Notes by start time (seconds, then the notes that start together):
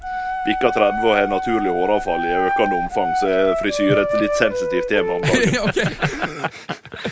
0.00 F#5
2.05 G5
2.90 F#5
3.24 E5
3.67 D5
4.49 B4
4.91 A4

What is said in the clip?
bikka 30 og har naturlig håravfall i økende omfang, så er frisyre et litt sensitivt tema om dagen.